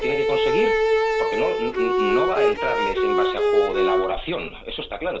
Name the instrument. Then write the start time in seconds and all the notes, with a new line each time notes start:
violin
0.00 A4
1.74 F#4
2.35 G#4
2.56 A#4
2.95 F#4
3.36 G#4
3.73 F#4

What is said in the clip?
Tiene que conseguir porque no, no va a entrarles en base a juego de elaboración, eso está claro,